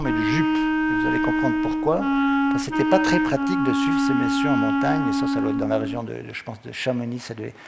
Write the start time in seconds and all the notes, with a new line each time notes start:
0.02 D#4
1.97 C#4
2.69 D#4
3.32 C#4